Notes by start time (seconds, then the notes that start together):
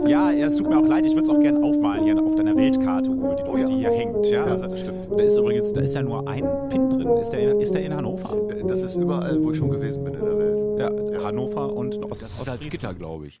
0.00 D4
0.65 D#4
1.29 D4
1.96 D#4
2.55 C4
3.21 C#4
3.51 C4
3.83 A#3
4.13 G#3
4.44 F#3
5.09 G#3
5.74 C#3
6.41 C#4
6.71 C4
7.05 A#3
7.35 G#3
7.67 F#3
8.29 G#3
8.62 F#3
8.94 F3
9.26 D#3
9.60 C#3
10.19 G#3